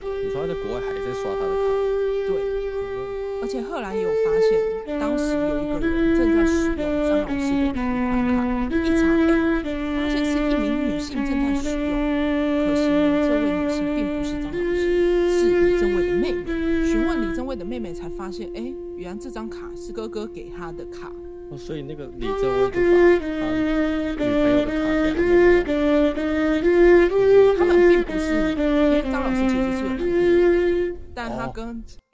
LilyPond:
\new Staff \with { instrumentName = "viola" } { \time 4/4 \tempo 4 = 62 g'1 | a'4 d'4 e'4 d'8 cis'8 | b4 e'4 d'4. cis'8 | d'2. f'4~ |
f'4 e'4 f'2~ | f'2. g'8 f'8 | dis'4 d'8 dis'8 f'8 d'8 dis'8 f'8 | g'8 f'8 dis'8 d'8 c'4 f'4 | }